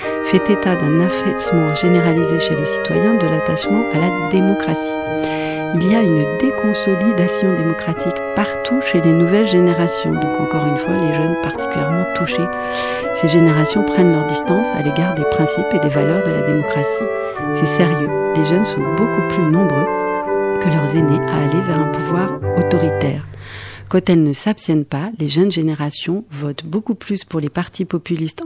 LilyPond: <<
  \new Staff \with { instrumentName = "trumpet" } { \time 4/4 \tempo 4 = 83 dis''2 f''4 dis''4~ | dis''4 f''4 g''2 | dis''2. e''4~ | e''2 fis''4 gis''4 |
fis''8 e''8 d''4 e''4 fis''4 | g''4 fis''4 e''2 | d''4 b'4 c''4 d''8 c''8 | b'4 a'2 g'4 | }
  \new Staff \with { instrumentName = "horn" } { \time 4/4 ais'4 c''4 d''4 dis''8 cis''8 | c''4 ais'2. | c''2. cis''4~ | cis''2 b'2 |
cis''4 b'4. a'4. | b'8 cis''8 d''2 cis''4 | a'4 g'2 a'4 | g'2 fis'4 d'4 | }
  \new Staff \with { instrumentName = "trombone" } { \time 4/4 g'4. gis'4 ais'4. | gis'4 g'8 f'8 dis'2~ | dis'4 gis'2.~ | gis'4 a'4 fis'4 e'4 |
cis'4 fis'4 e'4 d'4~ | d'8 e'8 fis'8 d'8 b'4 a'8 g'8 | fis'4 d'4 e'4 d'4~ | d'4 e'4 d'8 c'8 b4 | }
  \new Staff \with { instrumentName = "tuba" } { \time 4/4 dis'8 d'8 c'4 ais8 gis8 g4 | gis4 d'4 dis'4 dis4 | gis2. cis'4~ | cis'2 dis'4 e'4 |
ais4 b4 cis'4 d'4 | b4 a4 g4 a4 | d4 g4 e4 fis4 | g4 c4 d4 g,4 | }
>>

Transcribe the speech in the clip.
fait état d'un affaissement généralisé chez les citoyens de l'attachement à la démocratie. Il y a une déconsolidation démocratique partout chez les nouvelles générations. Donc encore une fois, les jeunes particulièrement touchés. Ces générations prennent leur distance à l'égard des principes et des valeurs de la démocratie. C'est sérieux. Les jeunes sont beaucoup plus nombreux que leurs aînés à aller vers un pouvoir autoritaire. Quand elles ne s'abstiennent pas, les jeunes générations votent beaucoup plus pour les partis populistes